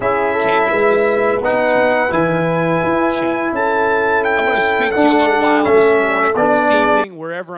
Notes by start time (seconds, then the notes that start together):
0.00 C#4 E4 G#4 E5
0.33 A4
0.70 G#3 B4
1.40 B3 D#4 F#5
2.09 E3 E4 G#5
2.83 E4
3.52 C#4 A4 A5
4.24 G5
4.91 D4 F#5
5.62 A3 C#4 E5
6.35 B3 D4 D5
6.70 G#4